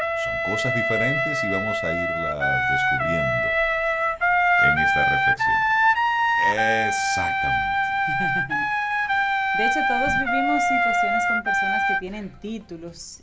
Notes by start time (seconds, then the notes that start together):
0.00 E5
2.39 F#5
2.99 E5
4.20 F5
4.76 G5
5.38 A5
5.95 A#5
6.56 G5
8.49 G#5
9.08 G5
10.25 F5
11.44 G5